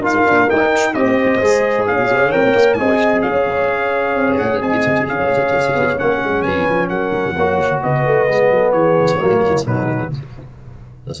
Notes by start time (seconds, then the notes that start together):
0.00 D#4 F4 A#4 F5
0.25 D4
0.48 D#4 G5
0.94 C4 G4 C5 D#5
1.41 G#3 G#4
1.87 C#4 C#5 F5
2.31 C4 A#4 G5
2.54 A#3
2.74 C4 G#4 D#5 G#5
3.21 C#4 C#5 F5
4.15 C4
4.37 C#4 F#5
4.60 C4 D#5 G#5
5.08 C#4 C#5 F5
5.74 B3
5.96 A#3 C#4 F#5
6.23 G#3
6.42 F#3 B4 G#5
6.69 F3
6.89 F#3 A#4 F#5
7.36 A#3 F#4 C#5
7.82 B3 B4 D#5
8.05 A3
8.27 G#3 B3
8.50 F#3 A4
8.71 E3 G#4 C#5
9.17 F#3 A#3 F#4
9.45 E4
9.65 B2 F#3 D#4 B4